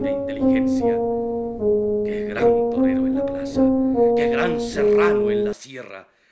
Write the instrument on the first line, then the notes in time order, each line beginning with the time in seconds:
tuba
0.00 C#4
0.40 C4
0.80 A#3
1.59 G#3
2.39 A#3
2.75 C4
3.14 C#4
3.55 C4
3.94 A#3
4.74 G#3